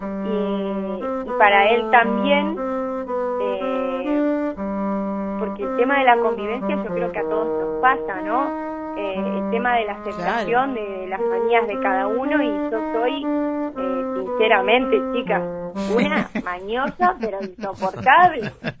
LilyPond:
\new Staff \with { instrumentName = "bassoon" } { \time 4/4 \tempo 4 = 118 g2 c'8 b8 a4 | g4 c'4 b4 c'4 | d'4 g2 c'4 | ais8 gis8 g8 f8 dis2 |
dis'2 g4 gis4~ | gis2 ais4 c'4 | d'4 dis'4 d'4 c'4 | b4 c'4 f4 g4 | }